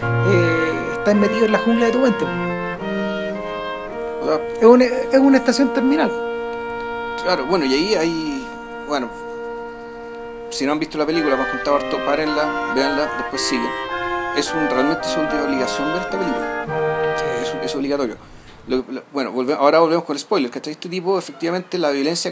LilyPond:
<<
  \new Staff \with { instrumentName = "clarinet" } { \time 4/4 \tempo 4 = 108 ais'2 c''4 cis''4 | c''4 dis''4 f''2~ | f''1~ | f''1~ |
f''1 | g''4 dis''4 f''4 g''8 gis''8 | ais''4 gis''4 g''8 f''8 dis''8 f''8~ | f''2 dis''2 | }
  \new Staff \with { instrumentName = "oboe" } { \time 4/4 f'2 c''4. ais'8~ | ais'8 a'8 ais'4 c''4 ais'4~ | ais'1~ | ais'1~ |
ais'1 | d''4 c''4 ais'2 | c''2 d''4 g'4 | c''4 ais'8 gis'8 g'2 | }
  \new Staff \with { instrumentName = "trombone" } { \time 4/4 cis'2 f'2~ | f'4 dis'2. | d'1~ | d'1~ |
d'1 | g'2 f'4 dis'8 f'8 | g'4 f'4 d'4 dis'4~ | dis'4 d'4 ais2 | }
  \new Staff \with { instrumentName = "double bass" } { \time 4/4 ais,4 ais4 a4 ais4 | f4 g4 gis4 ais4~ | ais1~ | ais1~ |
ais1 | b4 c'4 d'4 dis'4 | e'4 f'4 b4 c'8 ais8 | gis4 ais4 dis2 | }
>>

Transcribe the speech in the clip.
eh, está metido en la jungla de tu mente. O sea, Es una, es una estación terminal. Claro, bueno, y ahí hay, bueno, si no han visto la película, hemos contado harto, párenla, véanla, después siguen. Es un, realmente es una obligación ver esta película, es, es obligatorio. Lo- lo- bueno, volve- ahora volvemos con el spoiler, que este tipo efectivamente la violencia